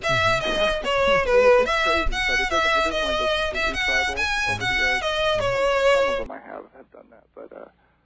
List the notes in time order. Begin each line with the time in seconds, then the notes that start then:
0.03 E5
0.40 D#5
0.84 C#5
1.25 B4
1.65 E5
2.12 F#5
2.50 E5
2.91 D#5
3.54 E5
3.73 F#5
4.16 G#5
4.60 F#5
5.01 D#5
5.39 C#5